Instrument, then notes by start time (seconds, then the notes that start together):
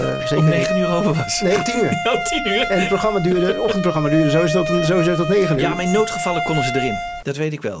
violin
0.00 D#5
1.14 F5
3.34 D#5
5.59 F5